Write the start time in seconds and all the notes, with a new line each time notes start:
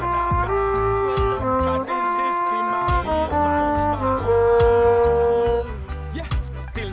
0.00 F4
0.47 G4
1.39 C4
1.87 F4
3.05 D#4
3.30 D4
3.99 C4
4.23 A#3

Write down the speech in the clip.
Cause this system a beat man bad Yeah Till